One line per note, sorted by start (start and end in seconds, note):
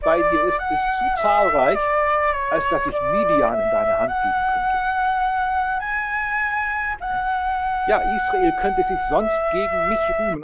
0.02 0.58 D5
0.58 1.16 F#5
1.16 1.74 E5
1.74 2.32 D5
2.32 2.90 C#5
2.92 3.50 D5
3.51 4.07 E5
4.07 5.79 F#5
5.79 6.96 G#5
7.00 9.18 F#5
9.18 10.35 E5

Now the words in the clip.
bei dir ist, ist zu zahlreich, als dass ich Midian in deine Hand geben könnte. Ja, Israel könnte sich sonst gegen mich rühmen